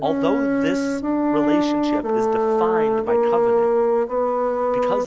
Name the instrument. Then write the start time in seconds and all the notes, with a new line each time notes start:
bassoon
0.00 C#4
1.01 D4
2.02 A3
3.05 A#3
4.07 B3